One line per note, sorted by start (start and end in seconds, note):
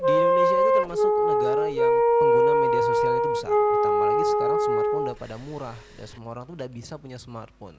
0.00 0.86 C5
0.90 1.74 G#4
1.74 3.44 A#4
3.44 5.15 G#4